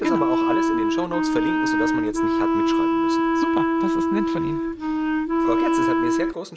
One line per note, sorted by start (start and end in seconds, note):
0.00 1.05 E4
1.08 2.11 D#4
2.11 4.75 E4
4.76 5.26 D#4
5.26 6.31 E4